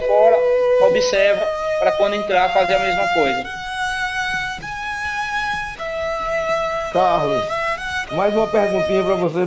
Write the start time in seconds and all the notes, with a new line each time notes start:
0.00 B4
1.15 D#5
2.30 F5
3.44 F#5
4.61 G#5
5.78 E5
6.93 D#5
7.49 E5
7.77 F#5
8.08 D#5